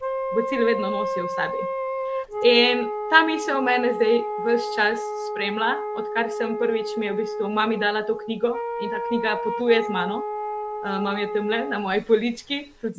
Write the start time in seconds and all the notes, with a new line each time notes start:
0.00 C5
2.27 G#4
8.50 A#4
9.63 G#4